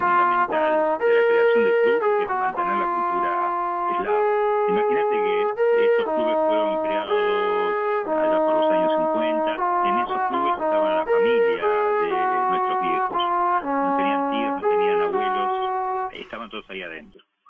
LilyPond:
\new Staff \with { instrumentName = "trombone" } { \time 4/4 \tempo 4 = 119 f'4 dis'4 ais'2 | gis'8 fis'8 f'2. | gis'2. ais'4 | dis'2 gis'2 |
dis'2. f'4 | fis'8 f'8 dis'4 ais'4 gis'4 | fis'2 f'4 cis'4~ | cis'4 gis'4 fis'2 | }